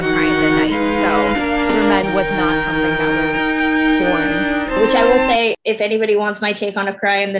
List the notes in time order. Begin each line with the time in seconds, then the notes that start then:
0.00 D#3 D#4 F#4 F#5
0.68 G#3 B4 F5
1.35 A#3 D4 A#4
2.01 D#3 D#4 G5
3.36 D#4
4.02 D4
4.67 C4 C5 A5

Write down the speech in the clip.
a cry in the night so older men was not something that was foreign which I will say, if anybody wants my take on A Cry in the